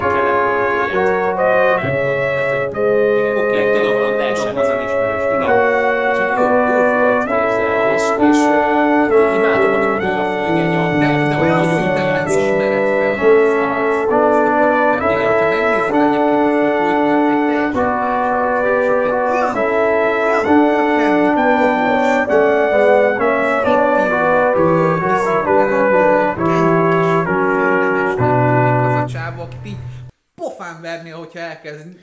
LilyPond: <<
  \new Staff \with { instrumentName = "trumpet" } { \time 4/4 \tempo 4 = 66 cis''4. dis''8 e''4 dis''4~ | dis''4 e''4 fis''4 d''4 | e''4 fis''4 e''4 fis''4~ | fis''4. e''2 d''8~ |
d''8 e''4 fis''2 d''8~ | d''4. e''4 fis''4 g''8~ | g''8 fis''4 e''8 d''4 cis''4 | b'4 cis''4 ais'4 b'4 | }
  \new Staff \with { instrumentName = "horn" } { \time 4/4 gis'4 ais'8 c''8 cis''4 c''4~ | c''4 cis''2 b'4 | a'1~ | a'8 b'8 cis''8 b'4 a'4. |
b'8 a'2. b'8~ | b'4. a'2 b'8 | cis''8 d''4 cis''4 b'4 ais'8 | b'4 g'4 fis'2 | }
  \new Staff \with { instrumentName = "trombone" } { \time 4/4 f'4 fis'4 gis'2~ | gis'2 fis'2 | e'4 d'4 cis'4 d'4~ | d'2~ d'8 cis'4 d'8~ |
d'8 e'4 d'2 fis'8~ | fis'8 g'8 fis'8 e'4 d'4.~ | d'8 cis'8 b8 cis'8 d'8 fis'8 g'8 fis'16 e'16 | d'16 cis'16 d'8 e'4 cis'4 d'4 | }
  \new Staff \with { instrumentName = "tuba" } { \time 4/4 cis'4 fis4 cis4 gis4~ | gis4 cis'4 ais4 b4 | cis'4 d'4 a8 g8 fis8 e8 | d8 e8 fis8 g4 a4 b8~ |
b8 cis'4 d'2 b8~ | b4. cis'4 d'4 b8~ | b8 a8 gis8 ais8 b4 e8 fis8 | g8 fis8 e4 fis4 b,4 | }
>>